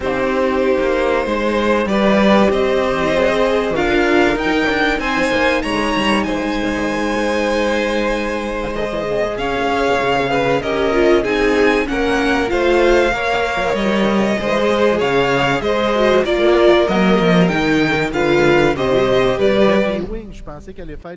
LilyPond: <<
  \new Staff \with { instrumentName = "violin" } { \time 4/4 \tempo 4 = 96 c''2. d''4 | dis''2 f''4 g''4 | gis''4 ais''4 gis''2~ | gis''2 dis''4 f''4~ |
f''4 dis''4 gis''4 fis''4 | f''2 dis''2 | f''4 dis''4 d''4 dis''4 | g''4 f''4 dis''4 d''4 | }
  \new Staff \with { instrumentName = "violin" } { \time 4/4 g'2 c''4 b'4 | c''2 ais'2 | c''4 cis''4 c''2~ | c''2. cis''4~ |
cis''8 b'8 ais'4 gis'4 ais'4 | c''4 cis''2 c''4 | cis''4 c''4 ais'2~ | ais'4 b'4 c''4 b'4 | }
  \new Staff \with { instrumentName = "viola" } { \time 4/4 dis'2. g'4~ | g'4 gis'4 f'4 dis'4~ | dis'1~ | dis'2 gis'2~ |
gis'4 g'8 f'8 dis'4 cis'4 | f'4 ais'2 gis'4~ | gis'4. fis'8 f'4 ais4 | dis'4 f'4 g'2 | }
  \new Staff \with { instrumentName = "cello" } { \time 4/4 c'4~ c'16 ais8. gis4 g4 | c'2 d'4 dis'8 d'8 | c'8 ais8 gis8 g8 gis2~ | gis2. cis'4 |
cis4 cis'4 c'4 ais4 | a4 ais4 g4 gis4 | cis4 gis4 ais4 fis8 f8 | dis4 d4 c4 g4 | }
>>